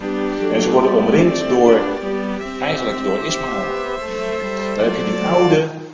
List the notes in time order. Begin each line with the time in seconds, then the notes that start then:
0.00 G3 B3 D4 G4
0.40 F#3 A3
0.77 G3 B3 G4 D5
1.21 A3 C4
1.59 B3 D4
2.01 G3 B3
2.39 C4 E5
3.18 G4 C5
3.61 B3
4.00 A3 A4
4.41 G3
4.78 F#3 D5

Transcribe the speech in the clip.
En ze worden omringd door, eigenlijk door Ismaël. Dan heb je die oude